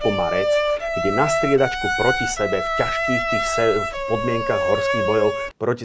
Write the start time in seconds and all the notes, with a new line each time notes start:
0.00 D5
0.79 E5
1.57 F#5
2.36 E5
3.92 C#5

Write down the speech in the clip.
po marec, kde na striedačku proti sebe v ťažkých tých se, v podmienkach horských bojov proti